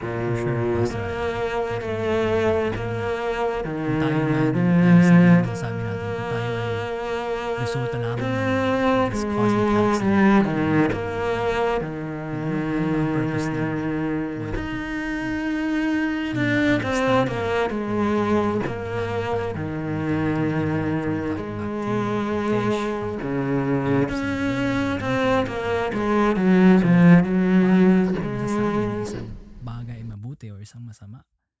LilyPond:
\new Staff \with { instrumentName = "cello" } { \time 4/4 \tempo 4 = 66 ais,4 ais4 a4 ais4 | dis4 f4 ais2~ | ais4 c'4 gis4 g8 dis8 | ais4 dis2. |
dis'2 d'8 c'8 ais8 gis8~ | gis8 ais4 dis2 gis8~ | gis4. cis4 cis'4 c'8 | ais8 gis8 fis8 f8 fis4 gis4 | }